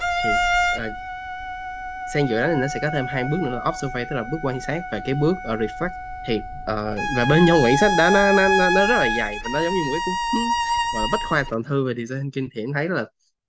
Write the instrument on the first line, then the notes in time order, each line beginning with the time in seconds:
violin
0.00 F5
0.79 F#5
6.96 G#5
9.43 A#5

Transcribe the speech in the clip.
Thì uh, xen giữa đó thì nó sẽ có thêm hai bước nữa là observe tức là bước quan sát và cái bước uh, reflect. Thì uh, và bên trong quyển sách đó nó, nó nó nó rất là dày và nó giống như một cái cuốn gọi là bách khoa toàn thư về design thinking thì em thấy là